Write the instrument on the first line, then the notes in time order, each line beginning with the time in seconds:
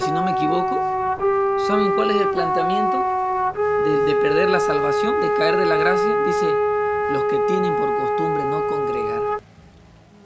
trombone
0.00 F#4
1.19 G4
2.35 F#4
3.54 G#4